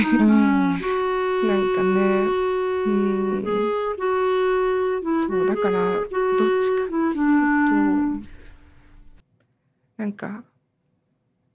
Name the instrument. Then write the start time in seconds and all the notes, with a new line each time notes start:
clarinet
0.00 D#4
0.25 C#4
0.79 F#4
3.42 G#4
3.97 F#4
5.02 E4
5.28 F#4
5.53 G#4
6.10 F#4
6.88 E4
7.13 D4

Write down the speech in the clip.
うんなんかねうんそうだからどっちかっていうとなんか